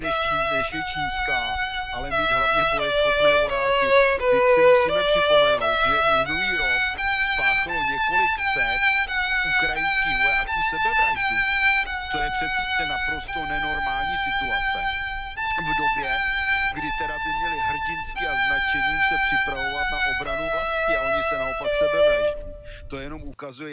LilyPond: \new Staff \with { instrumentName = "violin" } { \time 4/4 \tempo 4 = 86 e''4 fis''2 e''4 | d''4 cis''4 b'4 d''4 | e''4 fis''4 g''4 a''4 | g''4 fis''4 g''4 a''4 |
g''4 fis''2 g''4~ | g''2 a''4 g''4 | a''2 g''2 | fis''4 e''2 d''4 | }